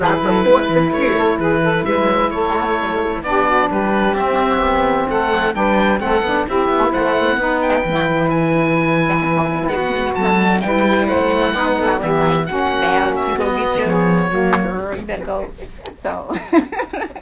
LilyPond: <<
  \new Staff \with { instrumentName = "oboe" } { \time 4/4 \tempo 4 = 130 b'2 cis''4 b'4 | e''4 cis''2 d''4 | b'4 e''2 fis''4 | g''4 fis''4 e''4 fis''4~ |
fis''8 g''4. gis''2~ | gis''4 fis''4 a''4 g''4 | fis''2 e''4 fis''4~ | fis''8 e''8 dis''4 cis''2 | }
  \new Staff \with { instrumentName = "saxophone" } { \time 4/4 gis'8 a'8 b'4. a'8 gis'8 a'8 | b'4 a'2 g'8 fis'8 | g'2. a'4 | b'4 a'4 g'4 c''4 |
b'1~ | b'2 a'4 b'4 | c''4 b'8 a'8 g'4 fis'4~ | fis'2 gis'4 fis'4 | }
  \new Staff \with { instrumentName = "saxophone" } { \time 4/4 e'1~ | e'2. d'4~ | d'4 c'2. | d'4 c'8 d'8 e'2 |
dis'4 e'2.~ | e'4 fis'2 e'4~ | e'4 dis'4 b4 cis'4~ | cis'4 b2 ais4 | }
  \new Staff \with { instrumentName = "cello" } { \time 4/4 e8 fis8 gis8 e8 a4 e4 | gis4 a2 b4 | g4 c'4 b4 a4 | g4 a8 b8 c'8 b8 a4 |
b4 e2.~ | e4 b4 fis4 g4 | a4 b4 e4 ais4~ | ais4 b4 f4 fis4 | }
>>